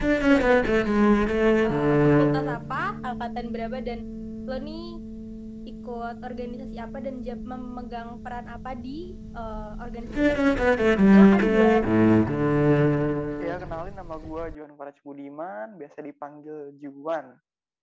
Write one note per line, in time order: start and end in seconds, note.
0.00 0.21 D4
0.21 0.41 C#4
0.41 0.62 B3
0.66 0.85 A3
0.85 1.27 G#3
1.27 1.69 A3
1.69 2.54 D3
2.54 10.14 A3
10.15 10.36 D4
10.36 10.57 C#4
10.58 10.77 B3
10.77 10.97 A3
10.97 11.39 G3
11.40 11.83 A3
11.84 12.26 A2
12.26 13.52 D3